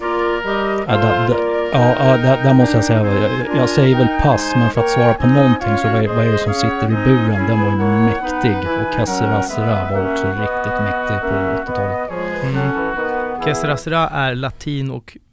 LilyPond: <<
  \new Staff \with { instrumentName = "flute" } { \time 4/4 \tempo 4 = 139 d''4 dis''4 f''4 d''4 | g''2. gis''4~ | gis''4 g''4 gis''4 g''4 | gis''4 f''4 dis''4 f''8 fis''8 |
gis''2 fis''2 | gis''4 fis''4 e''2 | dis''2 e''4 dis''4 | cis''8 b'8 a'4 b'4 gis'4 | }
  \new Staff \with { instrumentName = "oboe" } { \time 4/4 ais'2 c''4 ais'4~ | ais'2. c''4 | ais'2 c''4 cis''4 | dis''4 cis''4 c''4 cis''4 |
dis''4 gis'4 cis''4 b'4~ | b'4 ais'4 b'4 fis'4~ | fis'1 | gis'4 fis'2 e'4 | }
  \new Staff \with { instrumentName = "clarinet" } { \time 4/4 f'4 g'4 f'2 | dis'1 | f'4 dis'2 ais'4 | dis'4 f'8 fis'8 gis'2 |
dis'4 e'2 dis'4 | e'8 dis'8 cis'4 b4 cis'4 | b2 cis'4 b4 | gis4 cis'4 b2 | }
  \new Staff \with { instrumentName = "bassoon" } { \time 4/4 ais4 g4 a4 ais4 | dis4 dis'4 d'4 c'4 | d'4 dis'4 gis4 ais4 | c'4 cis'4 gis4 cis'4 |
c'4 cis'8 b8 ais4 b4 | e4 fis4 gis4 ais4 | b2 ais4 b4 | f4 fis8 e8 dis4 e4 | }
>>